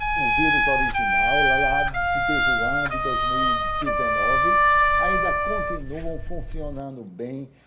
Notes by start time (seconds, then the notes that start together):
0.00 G#5
0.93 G5
1.93 F5
2.89 D#5
3.85 D5